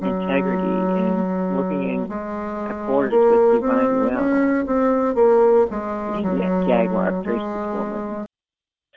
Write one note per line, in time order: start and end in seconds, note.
0.00 2.07 F#3
2.08 3.10 G#3
3.10 3.60 A#3
3.60 4.11 C4
4.13 4.65 C#4
4.66 5.14 C4
5.14 5.66 A#3
5.70 6.22 G#3
6.22 7.24 F#3
7.24 8.26 G#3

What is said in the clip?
integrity, and working in accordance with divine will. Being that jaguar priestess woman.